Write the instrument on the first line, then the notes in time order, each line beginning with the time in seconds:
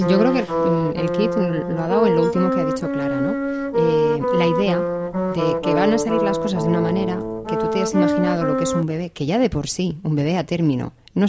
bassoon
0.00 F3
0.47 E3
0.95 F3
1.88 A#3
2.33 C4
2.79 C#4
3.72 A#3
4.19 B3
4.64 F3
5.13 F#3
5.36 E3
5.61 D3
6.06 E3
6.51 A2
7.44 A3
7.91 D4
8.39 C4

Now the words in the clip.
Yo creo que el, el kit lo ha dado en lo último que ha dicho Clara, ¿no? Eh, la idea de que van a salir las cosas de una manera que tú te has imaginado lo que es un bebé, que ya de por sí, un bebé a término, no